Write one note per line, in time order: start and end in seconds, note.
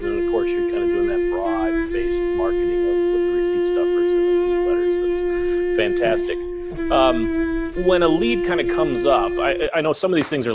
0.00 1.45 F4
1.45 1.90 E4
1.90 6.74 F4
6.76 7.73 E4
7.74 9.67 F4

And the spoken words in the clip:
and then of course you're kind of doing that broad based marketing of with the receipt stuffers and the newsletters. That's fantastic. Um, when a lead kind of comes up, I, I, know some of these things are